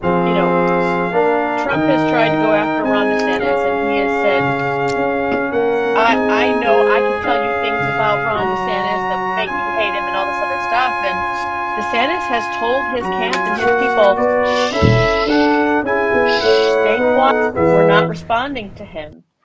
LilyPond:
<<
  \new Staff \with { instrumentName = "trumpet" } { \time 4/4 \tempo 4 = 106 f''2. g''4~ | g''4 gis''4 f''2~ | f''4.~ f''16 fis''4 gis''4~ gis''16~ | gis''8. f''2 ais''4~ ais''16~ |
ais''8. gis''2.~ gis''16~ | gis''2. ais''8 gis''8 | fis''4 d''4 e''4 fis''4 | gis''4 fis''2 e''4 | }
  \new Staff \with { instrumentName = "horn" } { \time 4/4 gis'2 ais'2~ | ais'4 gis'2.~ | gis'4.~ gis'16 ais'4 gis'4 c''16~ | c''8. cis''2.~ cis''16~ |
cis''1~ | cis''1~ | cis''4 b'4 a'2 | gis'4 cis''4 b'8 a'8 gis'4 | }
  \new Staff \with { instrumentName = "trombone" } { \time 4/4 c'2 d'4 dis'4~ | dis'2 cis'2~ | cis'2~ cis'8. dis'4 gis'16~ | gis'2~ gis'8. fis'4~ fis'16~ |
fis'8. f'2.~ f'16~ | f'2. fis'8 f'8 | fis'2 e'4 d'4 | e'2 dis'4 b4 | }
  \new Staff \with { instrumentName = "tuba" } { \time 4/4 f2 ais4 dis4 | dis'4 c'4 cis'4.~ cis'16 cis16~ | cis8. cis'4 ais4 c'4 gis16~ | gis8. cis'4 cis4 fis4~ fis16~ |
fis8. cis'2.~ cis'16~ | cis'2. fis4 | ais4 b4 cis'4 d'4 | cis'8 b8 a4 b4 e4 | }
>>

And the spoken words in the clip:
you know, Trump has tried to go after Ron DeSantis and he has said, I, I know I can tell you things about Ron DeSantis that will make you hate him and all this other stuff. And DeSantis has told his camp and his people, shh, shh, stay quiet. We're not responding to him